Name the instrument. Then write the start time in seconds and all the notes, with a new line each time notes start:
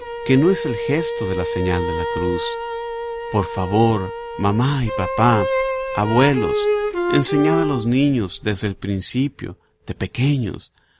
violin
0.00 A#4
4.85 C5
6.02 A#4
6.34 G#4
6.93 F4
7.27 G4